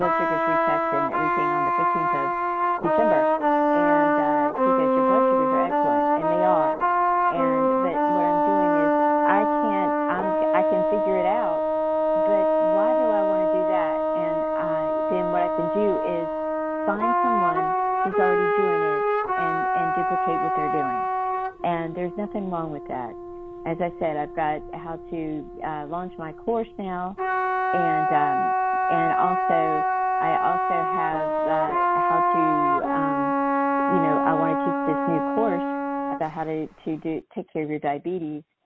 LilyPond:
\new Staff \with { instrumentName = "trombone" } { \time 4/4 \tempo 4 = 53 e'4 f'4. dis'8 d'4 | c'4 d'8 dis'8 f'8 c'8 d'4~ | d'4 dis'2.~ | dis'2. f'8 fis'8 |
gis'4 fis'2 f'4~ | f'1 | fis'2.~ fis'8 dis'8 | f'4 cis'2. | }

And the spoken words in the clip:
sugars rechecked and everything on the 15th of December. And uh, she goes, your blood sugars are excellent, and they are. And but what I'm doing is I can't, I'm, I can figure it out but why do I want to do that? And uh, then what I can do is find someone who's already doing it and, and duplicate what they're doing. And there's nothing wrong with that. As I said, I've got how to uh, launch my course now, and um, and also I also have uh, how to, um, you know, I want to teach this new course about how to to do take care of your diabetes